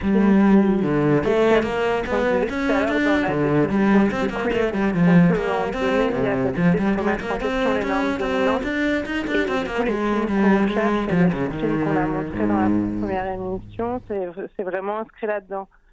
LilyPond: \new Staff \with { instrumentName = "cello" } { \time 4/4 \tempo 4 = 146 g2 d4 a4 | ais4 b4 cis'4 d'4 | d4 g4 c'8 ais8 a8 g8 | f4 ais4 c'4 c4 |
f8 g8 gis8 ais8 c'4 cis'4 | c'4 d'4 dis'8 d'8 c'8 ais8 | gis4 g4 gis4 f8 cis8 | dis2 gis,2 | }